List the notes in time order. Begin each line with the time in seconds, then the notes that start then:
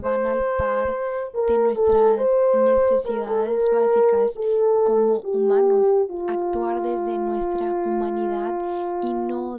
0.02 C5
1.34 A#4
1.75 A4
2.17 C5
3.04 A#4
3.27 A4
3.46 A#4
4.35 A4
5.23 G4
6.08 F4